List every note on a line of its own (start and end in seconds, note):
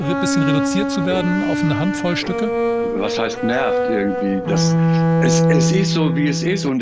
0.00 1.11 C#4
1.13 2.24 D4
2.25 3.35 A#3
3.35 4.45 B3
4.45 6.68 E3